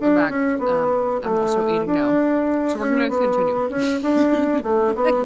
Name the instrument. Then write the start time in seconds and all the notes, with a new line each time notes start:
bassoon
0.00 D4
0.28 C#4
0.58 B3
1.23 A3
1.85 D4
2.78 C#4
3.08 B3
3.69 C#4
4.02 D4
4.63 A3
4.95 B3